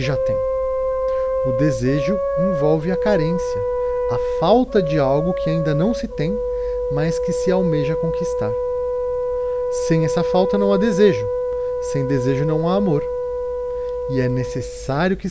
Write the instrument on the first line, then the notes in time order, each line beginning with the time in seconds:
horn
0.00 C5
1.84 C#5
2.79 B4
4.67 C#5
6.09 B4